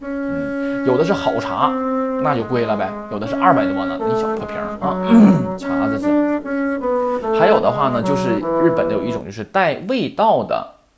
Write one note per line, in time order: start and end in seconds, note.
0.00 1.58 C#4
1.58 2.38 C4
2.38 3.18 G#3
3.23 3.99 C#4
3.99 4.37 A3
4.37 4.77 G#3
4.80 5.59 F#3
5.59 5.99 C#4
6.00 6.40 D4
6.44 6.79 C#4
6.79 7.19 B3
7.21 7.61 A3
7.62 8.01 G#3
8.01 8.40 F#3
8.40 9.20 E3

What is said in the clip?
嗯，有的是好茶，那就贵了呗。有的是二百多呢，那一小破瓶啊，茶这是。还有的话呢，就是日本的有一种就是带味道的